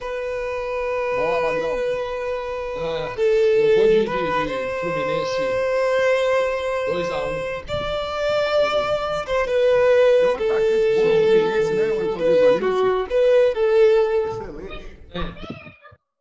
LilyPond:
\new Staff \with { instrumentName = "violin" } { \time 4/4 \tempo 4 = 133 b'1~ | b'2. a'4~ | a'4 b'4 c''2~ | c''1~ |
c''4 d''2.~ | d''8 c''8 b'2 a'4~ | a'2. b'4 | fis'4 b'4 a'2 | }